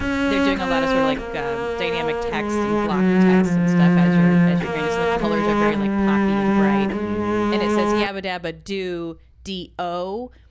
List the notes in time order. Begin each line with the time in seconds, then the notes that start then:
0.00 C#4
0.57 C4
1.17 A#3
2.32 G#3
2.90 F#3
3.45 F3
4.63 A#3
5.20 G#3
5.73 G3
6.92 G#3